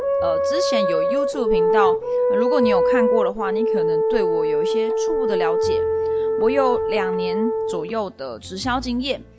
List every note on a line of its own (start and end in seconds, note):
0.00 1.33 C#5
1.34 2.00 A4
2.02 3.35 B4
3.35 8.02 A4